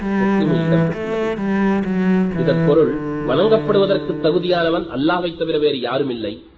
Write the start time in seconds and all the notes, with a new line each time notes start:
0.00 G3
0.45 E3
0.93 A3
1.37 G3
1.84 F#3
2.34 E3
2.77 D3